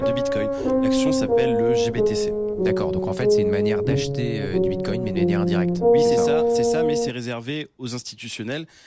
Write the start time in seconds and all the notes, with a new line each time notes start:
0.00 C#4
0.64 C4
1.28 A#3
1.96 G#3
2.58 F#3
3.20 G#3
3.87 C#3
4.52 F#3
5.15 F3
5.81 A#3